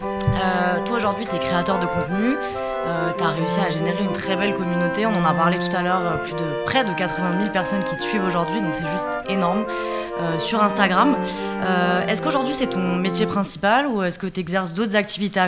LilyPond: <<
  \new Staff \with { instrumentName = "clarinet" } { \time 4/4 \tempo 4 = 143 d''2. e''4 | f''4 g''4 e''4 f''8 e''8 | d''2 c''4 g''4 | a''2 f''4 d''4 |
g''2 gis''2 | g''4. f''8 dis''4 f''8 dis''8 | d''4 dis''4 d''8 c''8 ais'4 | d''4 c''4 ais'4 a'4 | }
  \new Staff \with { instrumentName = "saxophone" } { \time 4/4 b'2. c''4~ | c''4 d''4 c''2~ | c''4 b'4 g'4 c''4~ | c''2. ais'4~ |
ais'2 c''4 ais'4~ | ais'8 c''8 d''4 c''2 | ais'2 a'4 g'4~ | g'2 f'8 e'8 f'4 | }
  \new Staff \with { instrumentName = "saxophone" } { \time 4/4 g'1 | a'4 g'2 f'8 g'8 | a'4 g'8 f'8 e'2 | f'1 |
dis'2. f'4 | dis'4 d'4 g'4 f'4~ | f'4 ais8 c'8 d'2 | ais4 c'2. | }
  \new Staff \with { instrumentName = "cello" } { \time 4/4 g2. c'4 | b8 a8 b4 c'8 b8 a8 g8 | f4 g4 c4 c'4 | f2 a4 ais4 |
dis4 d'4 c'4 d'4 | dis'4 b4 c'8 ais8 a4 | ais8 a8 g4 fis4 g4~ | g8 f8 e8 d8 c4 f4 | }
>>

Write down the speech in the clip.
toi aujourd'hui, tu es créateur de contenu. Euh, tu as réussi à générer une très belle communauté. On en a parlé tout à l'heure, plus de près de 80 000 personnes qui te suivent aujourd'hui, donc c'est juste énorme. Euh, sur Instagram. Euh, est-ce qu'aujourd'hui c'est ton métier principal ou est-ce que tu exerces d'autres activités à